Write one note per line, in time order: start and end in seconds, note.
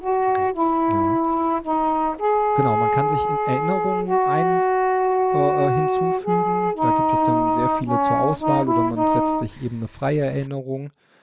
0.00 0.53 F#4
0.53 1.61 E4
1.62 2.16 D#4
2.18 4.04 G#4
4.04 6.20 F#4
6.23 6.74 G#4
6.74 7.82 D#4
7.82 8.36 C#4
8.38 8.64 D#4
8.64 8.91 E4
8.93 9.47 D#4